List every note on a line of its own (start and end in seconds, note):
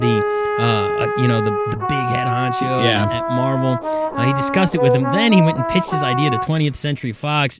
0.00 1.76 G#4
1.80 2.94 F#4
2.94 3.82 E4
3.82 4.11 D#4
4.13 4.72 C#4
4.73 5.01 B3
5.01 5.29 C#4
5.29 5.56 D#4
5.56 5.85 E4
5.90 6.49 F#4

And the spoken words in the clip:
The uh, uh, you know the the big head honcho Yeah. at, at Marvel. Uh, he discussed it with him. Then he went and pitched his idea to 20th Century Fox.